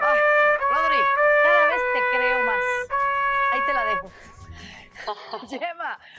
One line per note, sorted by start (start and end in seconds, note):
0.00 0.58 D5
0.59 1.16 C#5
1.16 1.71 D5
1.71 2.86 B4
2.90 4.05 C#5